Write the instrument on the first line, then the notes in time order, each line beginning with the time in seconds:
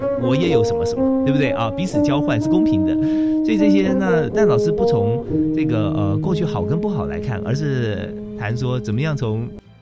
tuba
0.00 C#4
0.22 C4
0.50 A#3
0.96 C4
1.42 C#4
1.93 D4
2.40 D#4
3.58 D4
3.85 C4
4.05 A#3
4.32 G#3
4.77 A#3
5.29 D#3
6.23 G#3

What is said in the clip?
我也有什么什么，对不对啊？彼此交换是公平的。所以这些，那但老师不从这个呃过去好跟不好来看，而是谈说怎么样从